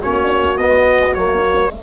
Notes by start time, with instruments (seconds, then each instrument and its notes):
0.00 tuba A#3, trombone C#4, horn F#4, trumpet C#5
0.57 tuba B3, trombone B3, trumpet D#5
1.14 tuba F#3, trombone A#3, trumpet C#5